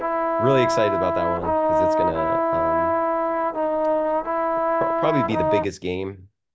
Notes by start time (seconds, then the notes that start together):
0.00 E4
1.45 D#4
2.14 E4
3.54 D#4
4.24 E4
5.31 D#4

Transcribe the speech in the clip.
really excited about that one because it's gonna um, probably be the biggest game